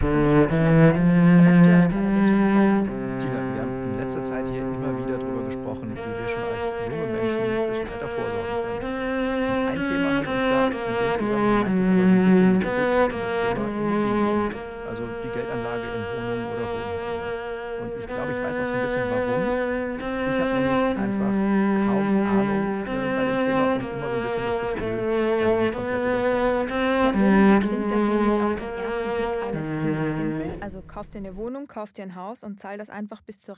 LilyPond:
\new Staff \with { instrumentName = "cello" } { \time 4/4 \tempo 4 = 63 d8 e8 f4 g4 c4~ | c2~ c16 ais4 a8.~ | a16 ais4 c'4 cis'8 c'8 ais8 gis16~ | gis16 fis4 b8 ais8 gis4 ais8.~ |
ais2. b4~ | b4 c'4 g2 | c'4 ais4 a4 b4 | c'8 g8 gis4 ais4 dis4 | }